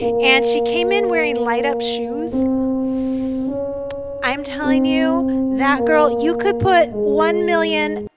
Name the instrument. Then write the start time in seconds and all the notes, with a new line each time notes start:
tuba
0.00 A#3
2.32 C4
3.47 C#4
4.64 C4
5.76 A#3
6.91 G#3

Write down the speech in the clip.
And she came in wearing light up shoes. I'm telling you, that girl, you could put 1 million